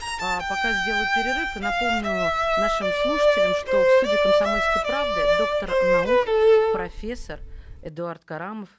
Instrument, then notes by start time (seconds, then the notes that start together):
violin
0.00 A#5
0.19 A5
0.39 G5
1.61 F5
2.03 E5
2.81 D5
3.66 C5
4.04 D5
4.44 E5
4.84 D5
5.67 C5
6.05 B4
6.25 A4